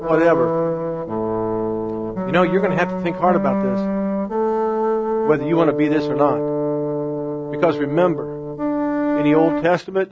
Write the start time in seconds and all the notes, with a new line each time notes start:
0.00 E3
1.06 A2
2.14 F#3
3.23 G3
4.29 A3
5.35 D3
8.56 D4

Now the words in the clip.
whatever. You know, you're going to have to think hard about this, whether you want to be this or not. Because remember, in the Old Testament,